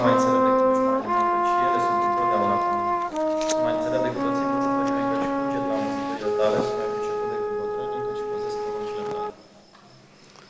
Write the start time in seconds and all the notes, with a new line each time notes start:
0.00 C4
1.04 F4
3.10 D#4
4.14 C#4
6.21 G#4